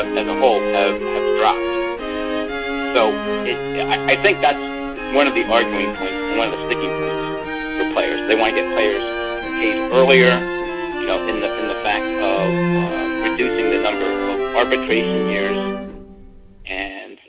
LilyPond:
<<
  \new Staff \with { instrumentName = "violin" } { \time 4/4 \tempo 4 = 121 gis'8 ais'8 c''4 gis'4 cis''4 | dis''4 f''4 dis''4 f''4~ | f''2 gis''2 | f''4 dis''2 g''4 |
gis''2 g''2 | a''2. g''4~ | g''4 a''4 g''4 f''4~ | f''4 e''4 d''2 | }
  \new Staff \with { instrumentName = "violin" } { \time 4/4 dis'4 gis'4 c''4 ais'4 | gis'1~ | gis'2. c''4 | ais'1~ |
ais'4 c''4 d''4 c''4~ | c''2 d''2 | c''2~ c''8 ais'8 a'4 | g'2 a'4 g'4 | }
  \new Staff \with { instrumentName = "viola" } { \time 4/4 c'8 cis'8 dis'4 fis'4 f'4 | dis'4 cis'4. c'8 cis'4~ | cis'2 dis'2 | d'4 g'2 dis'4 |
f'2. e'4 | f'1 | e'4 f'4 e'4 f'4 | d'4 c'2 b4 | }
  \new Staff \with { instrumentName = "cello" } { \time 4/4 gis2. ais4 | c'4 cis'4 gis4 cis4~ | cis4 cis'4 c'4 gis4 | ais4 dis2 dis'4 |
d'4 c'4 ais4 c'4 | f4 f'8 e'8 d'8 c'8 ais4 | c'4 f4 c'4 d'4 | b4 c'4 fis4 g4 | }
>>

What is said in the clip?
as a whole have have dropped. So it, I, I think that's one of the arguing points and one of the sticking points for players. They want to get players paid earlier, you know, in the in the fact of uh, reducing the number of arbitration years, and